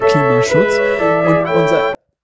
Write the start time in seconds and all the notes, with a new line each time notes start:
0.00 A3 A4 C#5 E5
0.47 G#3 B4
0.76 C#5
0.98 E3 A4 D5
1.24 G#4
1.44 A3 E4 C#5 G5